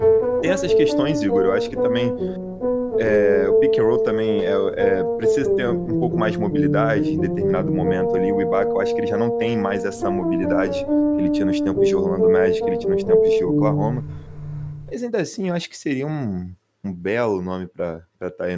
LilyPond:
\new Staff \with { instrumentName = "tuba" } { \time 4/4 \tempo 4 = 138 a8 b8 cis'8 a8 d'4 ais4 | b4 fis4 b8. a16 gis4 | a2. ais4 | a8 g8 f8 e8 f4 d4 |
dis8 f8 g8 dis8 ais2~ | ais2. f'8 e'8 | d'8 cis'8 d'2 g4 | a4 ais8 g8 a4 d4 | }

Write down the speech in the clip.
Tem essas questões, Igor, eu acho que também é, o pick and roll também é, é, precisa ter um pouco mais de mobilidade em determinado momento ali. O Ibaka, eu acho que ele já não tem mais essa mobilidade que ele tinha nos tempos de Orlando Magic, que ele tinha nos tempos de Oklahoma. Mas ainda assim, eu acho que seria um, um belo nome para estar tá aí